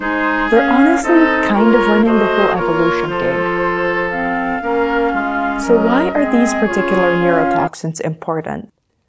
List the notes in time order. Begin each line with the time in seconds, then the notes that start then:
0.00 G#3 D#4 G#4 C5
0.50 C#4 F5
1.02 C4 D#4 A4 D#5
1.53 A#3 F4 A#4 C#5
2.03 A3 F#4 C5 D#5
2.55 A#3 F4 A#4 C#5
3.07 F3 A4 C5
4.10 C4 F5
4.61 A#3 C#4 A#4
5.12 G#3 F4
5.62 F#3 A#4 D#5
6.14 G#3 C4 G#4
6.65 C#3 F4 C#5
7.19 C#4 F5